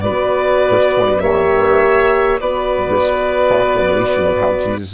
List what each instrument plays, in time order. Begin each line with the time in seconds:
0.00 bassoon B3, horn F#4, oboe B4, violin D5
1.19 bassoon A#3, horn G4, oboe C#5, violin E5
2.40 bassoon B3, horn F#4, oboe B4, violin D5